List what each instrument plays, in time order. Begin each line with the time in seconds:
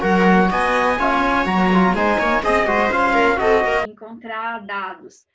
0.00 cello F#3, trombone F#4, viola A#4, trumpet F#5
0.50 cello B3, viola D#5, trumpet G#5
0.98 cello C#4, trombone F4, viola C#5
1.45 cello F#3, trombone F#4, trumpet A#5
1.73 trombone F4
1.93 cello G#3, trombone D#4, viola C5, trumpet G#5
2.19 cello A#3, viola C#5
2.43 cello C4, trombone G#4, trumpet D#5, viola D#5
2.66 cello G#3, trombone F#4, viola C5
2.91 cello C#4, trombone F4, trumpet F5
3.13 viola A#4
3.36 cello C4, trombone F#4, viola A4, trumpet D#5
3.64 cello A#3, viola A#4